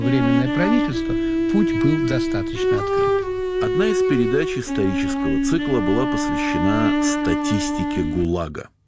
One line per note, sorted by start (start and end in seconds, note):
0.00 0.45 C#4
0.45 0.92 D4
0.92 2.54 E4
2.54 2.78 F#4
2.78 3.22 G4
3.22 4.62 F#4
4.66 5.58 C#4
5.58 8.25 D4